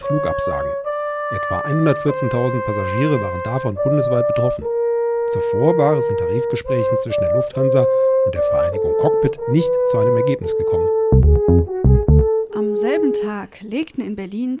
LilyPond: \new Staff \with { instrumentName = "horn" } { \time 4/4 \tempo 4 = 144 cis''2 d''2~ | d''4 c''2.~ | c''4 d''2 ais'4~ | ais'1 |
c''4 d''4 c''2 | d''4 a'4. ais'8 b'4~ | b'4 a'2 gis'4 | fis'8 gis'8 a'4 gis'2 | }